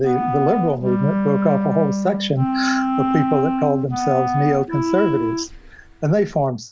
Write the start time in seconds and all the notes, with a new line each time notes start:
0.00 B3
0.78 G3
2.33 C4
3.87 B3
4.67 E4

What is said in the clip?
the, the liberal movement broke off a whole section of people that called themselves neoconservatives and they formed